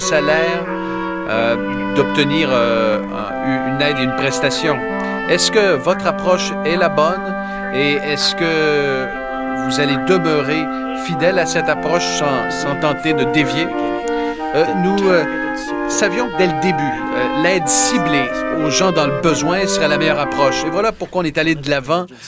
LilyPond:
<<
  \new Staff \with { instrumentName = "flute" } { \time 4/4 \tempo 4 = 92 cis''8 b'8 cis''4 b'2~ | b'4 e''2. | d''1~ | d''2 e''2~ |
e''4 g''4 f''2~ | f''2 g''4 gis''4~ | gis''4 g''4 gis''4 g''8 f''8 | dis''4 d''8 dis''16 f''16 d''4 c''4 | }
  \new Staff \with { instrumentName = "oboe" } { \time 4/4 b'4 ais'4 b'2~ | b'4 g'2 a'4~ | a'4 g'2.~ | g'1~ |
g'2 a'2 | ais'2. gis'4 | ais'2 c''4 d''4~ | d''8 c''4 b'16 a'16 b'4 g'4 | }
  \new Staff \with { instrumentName = "clarinet" } { \time 4/4 fis'4 e'4 d'2~ | d'4 c'2.~ | c'4 b2.~ | b2 c'2~ |
c'1 | d'8 dis'8 f'8 d'8 dis'8 d'16 dis'4~ dis'16 | f'4 dis'2 d'4 | dis'8 g'8 gis'8 d'8 g'8 f'8 e'4 | }
  \new Staff \with { instrumentName = "bassoon" } { \time 4/4 fis2 g2~ | g4 c4 c'8 b8 a8 g8 | f4 g2.~ | g2 c'2~ |
c'4 e4 f2 | ais8 c'8 d'8 ais8 dis'4 c'4 | d'4 dis'4 c'4 b4 | c'4 f4 g4 c4 | }
>>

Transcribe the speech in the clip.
salaire euh, d'obtenir euh, un- une aide et une prestation. Est-ce que votre approche est la bonne et est-ce que vous allez demeurer fidèle à cette approche sans, sans tenter de dévier? Euh, nous euh, savions que dès le début, euh, l'aide ciblée aux gens dans le besoin serait la meilleure approche. Et voilà pourquoi on est allé de l'avant